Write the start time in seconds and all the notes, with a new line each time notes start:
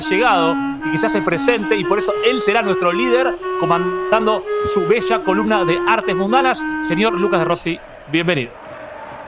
0.00 D#4
0.27 C#4
0.78 D#4
1.30 C#4
1.58 D#4
1.81 F4
1.94 F#4
2.07 G#4
2.59 F#4
2.85 F4
3.39 F#4
4.42 G#4
4.95 F#4
5.20 D#4
5.48 F4
5.99 F#4
6.26 F4
6.53 D#4
7.05 F4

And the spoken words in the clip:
llegado y que se hace presente, y por eso él será nuestro líder, comandando su bella columna de artes mundanas. Señor Lucas de Rossi, bienvenido.